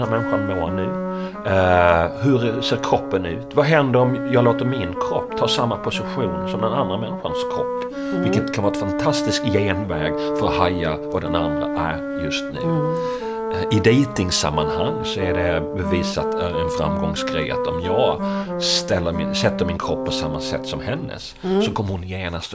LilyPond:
\new Staff \with { instrumentName = "bassoon" } { \time 4/4 \tempo 4 = 91 cis'4 fis4 gis4 cis4~ | cis2 cis'4. b8 | a8 gis8 fis2 b4 | cis'4 d'2 d4~ |
d4 d'4 cis'4 b4 | a4 gis4 a4 d4 | g8 a8 b8 g8 c'8 b8 a8 g8 | f4 g4 c2 | }